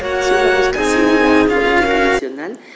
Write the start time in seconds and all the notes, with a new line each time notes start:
0.00 A#3 F#4 C#5 F#5
0.72 C4 D#4 G#4 G#5
1.47 C#4 F4 F5
1.81 F#4 A#4